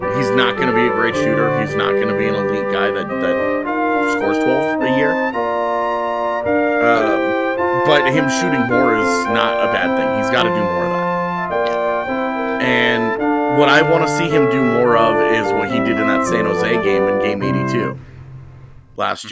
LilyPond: <<
  \new Staff \with { instrumentName = "trumpet" } { \time 4/4 \tempo 4 = 107 d''1~ | d''4. dis''4 f''4 g''8~ | g''8 a''4 ais''2 f''8~ | f''8 g''4 a''4 g''4 f''8~ |
f''8 g''2 a''4.~ | a''8 g''2 a''4 f''8~ | f''4. e''4 d''4 f''8 | e''4 d''2 c''4 | }
  \new Staff \with { instrumentName = "horn" } { \time 4/4 b'4 a'8 b'8 c''4 b'4~ | b'4. c''4 ais'4.~ | ais'8 c''4 d''2~ d''8~ | d''8 c''2~ c''8 ais'8 a'8~ |
a'8 d''4 c''2~ c''8~ | c''16 e''16 d''4 c''8 ais'8 a'4.~ | a'2 g'8 f'4 ais'8 | e'4 a'4 g'8 f'8 e'4 | }
  \new Staff \with { instrumentName = "trombone" } { \time 4/4 g'4 a'4 g'8 fis'8 g'4~ | g'2~ g'8 f'4 dis'8~ | dis'4. f'2 ais'8~ | ais'8 g'4 f'4 e'4 f'8~ |
f'4. e'4 f'4.~ | f'4. e'2 d'8~ | d'4. cis'4 d'4. | g8 c'4 b16 a16 b4 g4 | }
  \new Staff \with { instrumentName = "tuba" } { \time 4/4 g4 fis4 d4 g4~ | g4. c'8 d'8 dis'8 d'8 dis'8~ | dis'8 c'4 ais2 d'8~ | d'8 e'4 f'4 c'4 d'8 |
c'8 ais4 c'4 f4.~ | f8 ais4 c'4 cis'4 d'8~ | d'8 d4 a4 ais8 a8 g8 | c'4 f4 g4 c4 | }
>>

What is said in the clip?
He's not going to be a great shooter. He's not going to be an elite guy that that scores twelve a year. Uh, but him shooting more is not a bad thing. He's got to do more of that. Yeah. And what I want to see him do more of is what he did in that San Jose game in game 82 last Mhm.